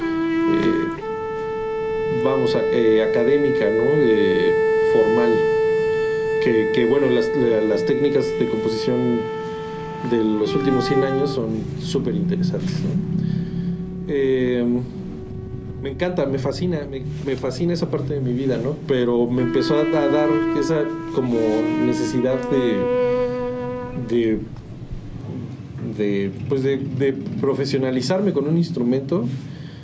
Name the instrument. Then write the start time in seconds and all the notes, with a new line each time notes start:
violin
0.00 E4
1.00 A4
10.44 G4
11.38 F#4
19.36 E4
21.30 D#4
22.27 B3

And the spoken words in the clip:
eh, vamos, a, eh, académica, ¿no? Eh, formal. Que, bueno, las, las técnicas de composición de los últimos 100 años son súper interesantes. me encanta, me fascina, me, me, fascina esa parte de mi vida, ¿no? Pero me empezó a, a dar esa como necesidad de, de, de pues de, profesionalizarme con un instrumento